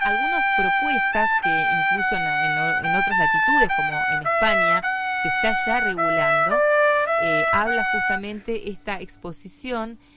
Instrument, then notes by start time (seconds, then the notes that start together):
trumpet
0.00 G5
1.13 A5
1.42 G5
1.98 F#5
2.83 G5
3.11 A5
3.69 G5
3.91 F#5
4.24 E5
4.82 F#5
5.97 E5
6.50 D5
7.06 E5
7.65 F#5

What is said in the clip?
algunas propuestas que incluso en, en, otras latitudes, como en España, se está ya regulando, eh, habla justamente esta exposición